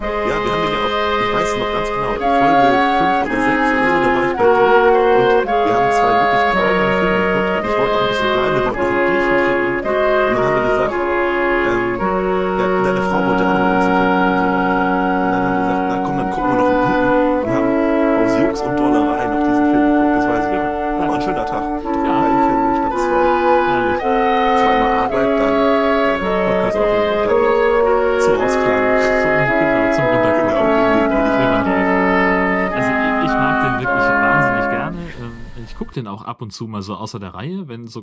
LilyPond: <<
  \new Staff \with { instrumentName = "flute" } { \time 4/4 \tempo 4 = 55 dis''2 f''8 fis''8 gis''4 | fis''4 f''4 dis''2 | cis''4 dis''4 cis''2 | fis''1 |
e''4 fis''2. | a''4 gis''4 fis''4 e''4 | dis''4 cis''4 dis''4 e''4~ | e''4 dis''2 cis''4 | }
  \new Staff \with { instrumentName = "oboe" } { \time 4/4 c''2 cis''4 gis'4 | ais'8 c''8 cis''2 c''4 | gis'4 c''8 ais'8 gis'4 ais'4~ | ais'2. b'4 |
a'1~ | a'4 b'4 dis''4 cis''4~ | cis''8 c''8 cis''8 ais'8 gis'2 | cis''8 b'8 a'4 gis'8 fis'8 f'4 | }
  \new Staff \with { instrumentName = "clarinet" } { \time 4/4 gis'2. dis'8 f'8 | fis'4 gis'4 ais'4 gis'8 fis'8 | f'4 fis'4 f'4 fis'4 | cis'2. d'4 |
e'4 d'2. | e'4 f'4 a'4 gis'4 | a'8 gis'4 fis'4. e'8 dis'8 | cis'2 c'4 gis4 | }
  \new Staff \with { instrumentName = "bassoon" } { \time 4/4 gis2 cis'4 c'4 | ais4 gis4 fis4 gis4 | cis4 gis4 cis4 fis4~ | fis2. b4 |
cis'4 d'2. | cis'4 b4 c'4 cis'4 | fis8 gis8 ais4 c'4 cis'8 b8 | a8 gis8 fis4 gis4 cis4 | }
>>